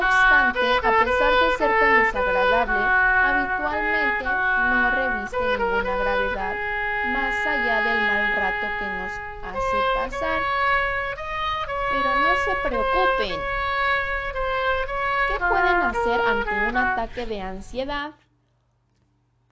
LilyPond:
\new Staff \with { instrumentName = "oboe" } { \time 4/4 \tempo 4 = 113 fis'4 b'8 a'8 b'4 a'4 | b'4 fis'2 gis'4 | fis'2 b'8 ais'8 b'4 | gis'1~ |
gis'2 c''4 cis''4~ | cis''4 dis''4 cis''2 | c''4 cis''2 c''4 | cis''4 f'4 ais'4 gis'8 fis'8 | }